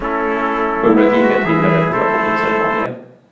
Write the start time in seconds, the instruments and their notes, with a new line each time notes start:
0.00 cello A3, trombone C#4, trumpet E4 A4
0.94 cello G#3, trombone B3, trumpet E5
1.21 trumpet F#4
1.44 cello E3, trombone E4, trumpet G#4
1.92 cello A3, trumpet A4 C5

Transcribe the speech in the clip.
Comme le dit Catherine Malabou à propos de sa grand-mère,